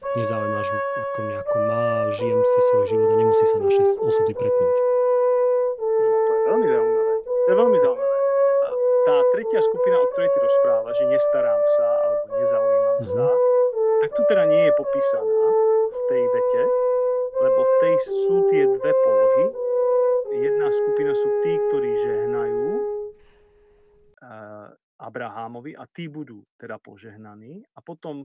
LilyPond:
\new Staff \with { instrumentName = "horn" } { \time 4/4 \tempo 4 = 83 cis''2 d''4 b'4 | a'4 g'8 a'8 b'2 | a'2 b'4 cis''4 | b'4 a'8 b'8 cis''4 d''4~ |
d''4 cis''4 b'4 a'8 d''8~ | d''8 cis''8 a'4 b'2 | c''4 g'4 c''4 b'4 | gis'1 | }